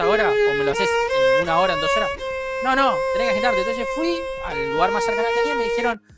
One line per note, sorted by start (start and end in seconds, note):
0.00 0.72 G#4
0.72 1.08 A#4
1.08 1.44 C5
1.45 2.17 C#5
2.18 4.50 C5
4.50 5.94 A#4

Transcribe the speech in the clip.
ahora? ¿O me lo haces en una hora, en dos horas? No, no, tenés que agendarte. Entonces fui al lugar más cercano que tenía y me dijeron,